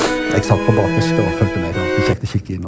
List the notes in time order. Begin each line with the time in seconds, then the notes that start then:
0.00 B3 D#4 B4 F#5
0.24 A3
0.41 G#3 E4 G#5
0.84 E3
1.31 E4
1.71 D#4 F#4 C5 F#5